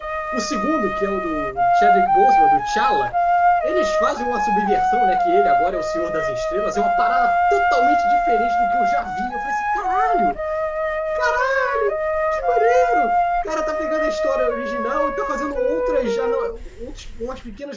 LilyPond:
\new Staff \with { instrumentName = "flute" } { \time 4/4 \tempo 4 = 116 dis''2. f''4 | g''4 gis''4 f''4 dis''4 | gis''4 fis''4 f''4 dis''4~ | dis''4 f''2.~ |
f''4. fis''8 gis''4 fis''8 f''8 | dis''2 cis''4 dis''4 | f''2 dis''2 | cis''2 b'4 ais'4 | }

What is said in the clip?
O segundo, que é o do Chadwick Boseman, do T'Challa, eles fazem uma subversão, né? Que ele agora é o Senhor das Estrelas, é uma parada totalmente diferente do que eu já vi. Eu falei assim, caralho, caralho, que maneiro! Cara tá pegando a história original e tá fazendo outras, já não, outros, umas pequenas